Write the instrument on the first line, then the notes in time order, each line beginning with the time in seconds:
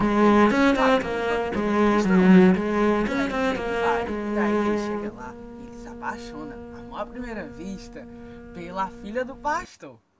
cello
0.00 G#3
0.50 C#4
0.75 C4
1.01 A#3
1.55 G#3
2.03 F#3
2.55 G#3
3.07 C#4
3.30 C4
3.55 A#3
4.07 G#3
5.08 A#3